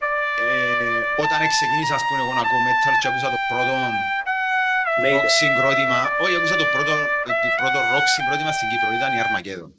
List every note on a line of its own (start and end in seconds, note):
0.01 1.22 D5
1.22 1.82 A5
1.82 2.43 A#5
2.43 3.03 A5
3.03 4.24 G5
4.25 4.85 F#5
4.85 6.04 E5
6.04 7.25 D5
7.28 7.58 E5
7.58 8.18 F#5
8.19 9.40 G5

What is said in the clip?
ε, όταν ξεκίνησα ας πούμε εγώ να ακούω metal και άκουσα το πρώτο Maiden. rock συγκρότημα, όχι άκουσα το πρώτο, ε, το πρώτο rock συγκρότημα στην Κύπρο, ήταν η Armageddon.